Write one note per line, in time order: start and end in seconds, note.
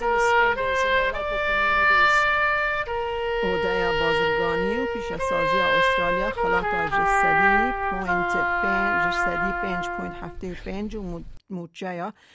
0.00 0.56 A#4
0.56 1.13 C5
1.13 2.86 D5
2.86 5.17 A#4
5.18 6.34 C5
6.36 6.61 A#4
6.61 6.90 G#4
6.90 8.05 G4
8.05 10.36 F4